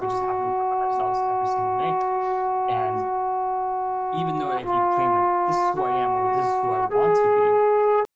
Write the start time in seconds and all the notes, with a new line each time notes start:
0.00 F#4
4.63 F4
5.75 F#4
6.90 G#4